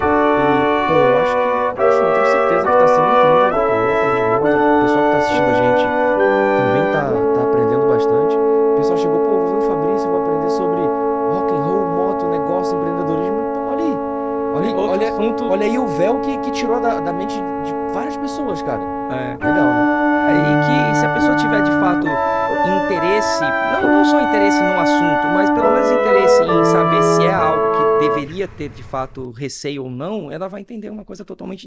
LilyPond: <<
  \new Staff \with { instrumentName = "trumpet" } { \time 4/4 \tempo 4 = 68 d''2 e''4 d''4 | e''4 fis''2 g''4 | e''1~ | e''1~ |
e''1~ | e''2 fis''2~ | fis''4 a''4. g''8 fis''4~ | fis''4 e''4 d''4 cis''4 | }
  \new Staff \with { instrumentName = "horn" } { \time 4/4 a'4 b'4 cis''4 b'4 | a'2 b'2 | a'1~ | a'1~ |
a'1~ | a'1~ | a'1~ | a'4 b'4 a'8 gis'8 a'4 | }
  \new Staff \with { instrumentName = "trombone" } { \time 4/4 fis'2 g'4 fis'4 | e'4 d'2. | cis'1~ | cis'1~ |
cis'1~ | cis'2 d'2~ | d'4 e'8 d'8 e'4 d'4~ | d'4. b8 e'2 | }
  \new Staff \with { instrumentName = "tuba" } { \time 4/4 d'4 b4 ais4 b4 | cis'4 d'4 b4 g4 | a1~ | a1~ |
a1~ | a2 d'4 d4 | d'4 cis'2 d'4~ | d'4 gis4 e4 a4 | }
>>